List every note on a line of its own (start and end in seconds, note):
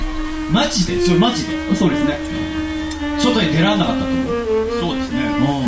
0.00 0.85 D#4
0.86 1.28 F4
1.28 1.90 D#4
1.90 2.11 D4
2.13 2.98 D#4
2.99 3.38 D4
3.38 3.81 D#4
3.84 4.26 C4
4.26 4.45 A#3
4.45 4.66 A3
4.66 4.87 A#3
4.88 5.10 C4
5.10 5.53 D4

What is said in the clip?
マジで？それマジで？そうですね。外に出らんなかったってこそうですね。うん。